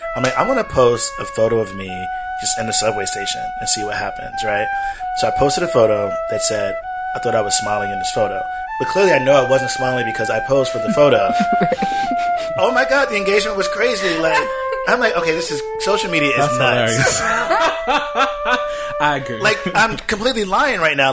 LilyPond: \new Staff \with { instrumentName = "flute" } { \time 4/4 \tempo 4 = 97 e''4 cis''2 fis''4~ | fis''2. g''4 | fis''4 e''2 fis''4~ | fis''2 a''4 g''4~ |
g''4 e''4 f''4 g''8 f''8 | e''4 d''2 c''4 | b'4 a'4 d''4 e''4~ | e''4 d''2 cis''4 | }